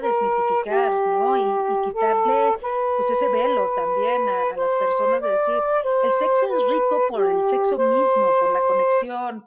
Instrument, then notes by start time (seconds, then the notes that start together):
saxophone
0.00 A#4
0.66 G4
1.93 A4
2.61 B4
4.55 C5
5.20 D5
5.83 C5
6.47 B4
7.11 G4
7.76 C5